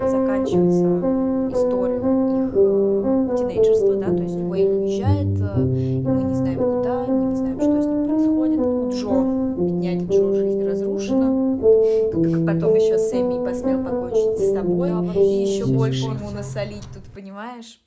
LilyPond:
\new Staff \with { instrumentName = "tuba" } { \time 4/4 \tempo 4 = 119 c'4 f4 c'4 b4 | c'4 g4 c'8 b8 a8 g8 | f4 g4 g,4 c4 | c'4 b4 c'4 d'4 |
dis'4 b4 c'4 f4 | g2 c'4 a4 | e4 a4 b4 c'8 b8 | a8 g8 f4 g4 c4 | }